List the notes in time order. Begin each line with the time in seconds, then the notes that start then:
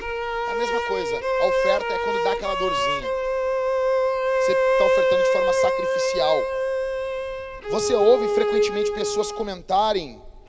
0.00 A#4
1.21 C5
1.78 A#4
2.43 C#5
3.01 C5
7.63 G#4